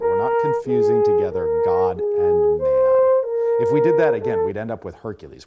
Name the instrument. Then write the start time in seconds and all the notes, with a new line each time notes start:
horn
0.00 A#4
0.65 G#4
1.31 A#4
1.96 G#4
2.59 C5
3.23 A#4
4.21 A4